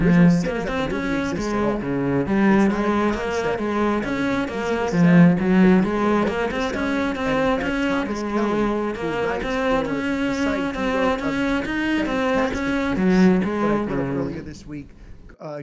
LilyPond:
\new Staff \with { instrumentName = "cello" } { \time 4/4 \tempo 4 = 134 f4 ais8 c'8 cis'4 gis4 | cis4 g4 gis4 ais4 | gis4 cis'4 ais4 f4 | fis4 gis4 ais8 c'8 cis'4 |
c'4 cis'4 gis2 | ais4 c'4 cis'2 | c'4 cis'4 dis'4 c'4 | cis'4 fis4 gis4 cis4 | }